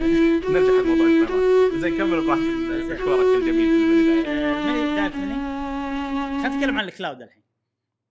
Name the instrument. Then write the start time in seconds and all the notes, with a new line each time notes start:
viola
0.00 E4
0.42 F#4
0.83 E4
1.28 F#4
1.69 E4
2.98 F#4
3.40 E4
4.25 D4
5.13 C#4